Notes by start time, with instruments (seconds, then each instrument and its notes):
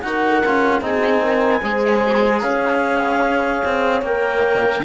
0.00 cello D#4, trombone F#4, horn A#4, clarinet F#5
0.45 cello C#4, trombone F4
0.81 cello C4, trombone D#4, horn G#4, clarinet G#5
1.22 horn A#4
1.62 cello G#3, trombone G#4, horn C5
2.41 cello C#4, horn C#5, clarinet F5
3.64 cello C4
4.02 cello A#3, trombone A#4, clarinet G5